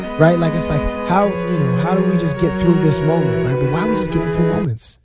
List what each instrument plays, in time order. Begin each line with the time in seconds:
0.00 cello G#3, viola B3, violin B4 D#5
1.19 cello F3, viola G#4, violin C#5
2.33 cello F#3, viola F#4, violin A#4
2.91 cello E3
3.48 cello D#3, violin B4
4.07 cello E3, viola E4, violin G#4
4.34 viola D#4